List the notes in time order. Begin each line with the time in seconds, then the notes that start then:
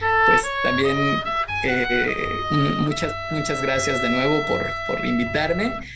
0.01 A4
0.42 C#5
0.83 D#5
1.24 E5
1.48 G#5
1.67 F#5
2.07 D#5
2.90 E5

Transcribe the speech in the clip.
pues también eh, muchas, muchas gracias de nuevo por, por invitarme